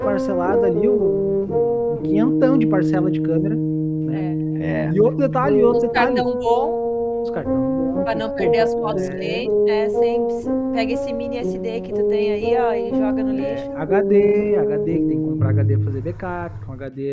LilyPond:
\new Staff \with { instrumentName = "tuba" } { \time 4/4 \tempo 4 = 121 c'4 ais8 gis8 g4 ais4 | dis1~ | dis2. gis8 ais8 | b4 ais2 c'4 |
cis'4 ais4 fis4 gis4 | ais4 c'4 cis'4 fis4 | gis4 ais4 c'4 cis'4 | g4 gis4 dis4 gis,4 | }